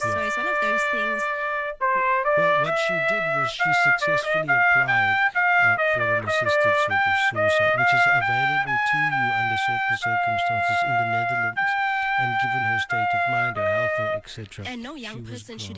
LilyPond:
\new Staff \with { instrumentName = "trumpet" } { \time 4/4 \tempo 4 = 135 d''1 | c''4 d''4 e''2 | f''4 d''8 dis''8 f''4 g''4 | f''4 dis''8 d''8 dis''8 d''4 g''8~ |
g''8 dis''4 f''4 g''4 gis''8~ | gis''8 g''2 f''4.~ | f''2 g''2~ | g''4 f''4. dis''4. | }